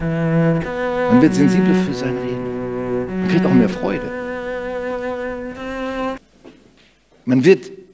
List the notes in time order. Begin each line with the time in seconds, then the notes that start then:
0.00 E3
0.64 B3
1.25 F#3
1.87 B2
3.07 F#3
3.71 B3
5.55 C4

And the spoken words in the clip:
Man wird sensibler für sein Reden. Man kriegt auch mehr Freude. Man wird